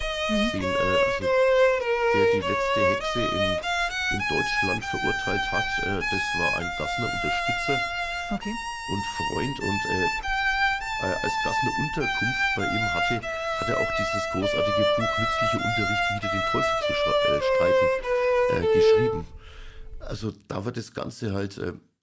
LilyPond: \new Staff \with { instrumentName = "violin" } { \time 4/4 \tempo 4 = 100 dis''4 cis''4 c''4 ais'4 | cis''4 dis''4 f''8 fis''8 gis''4 | g''2 gis''4 f''4~ | f''2 ais''2 |
a''4 g''4 a''2 | g''4 f''4 e''2 | d''4 e''4 f''4 e''4 | d''4 c''4 b'4 a'4 | }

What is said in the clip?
mhm. sehen. Äh, also der die letzte Hexe in, in Deutschland verurteilt hat, äh, das war ein Gassner Unterstützer okay. und Freund und äh, äh, als Gassner Unterkunft bei ihm hatte, hat er auch dieses großartige Buch Nützlicher Unterricht wieder den Teufel zu äh, streiten äh, geschrieben. Also da war das Ganze halt äh,